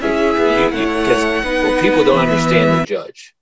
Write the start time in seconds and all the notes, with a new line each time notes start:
0.00 C#4 E4 G#4 E5
0.37 B3
0.71 A3 C#5 F#5
1.43 B3 D#4 B4
2.12 E3 B3 E5